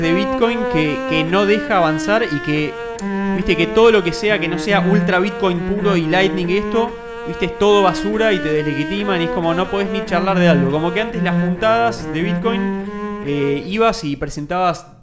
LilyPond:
\new Staff \with { instrumentName = "cello" } { \time 4/4 \tempo 4 = 140 c'4 b4 c'4 d'4 | dis'4 f'4 ais4 g4 | a4 ais4 dis4 f4 | ais4 fis8 f8 dis4 gis4 |
ais2 dis'4 d'4 | dis'4 b4 c'8 ais8 a8 g8 | f4 ais4 f4 ais,4 | dis8 f8 g4 gis4 ais4 | }